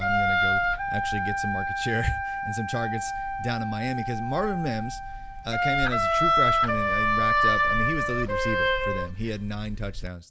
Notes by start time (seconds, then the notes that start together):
0.00 F5
0.77 G5
5.50 F5
5.90 E5
6.67 D5
8.28 C5